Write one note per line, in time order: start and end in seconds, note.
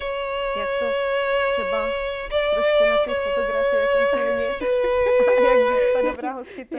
0.00 2.29 C#5
2.30 3.07 D5
3.07 4.60 C#5
4.60 6.14 B4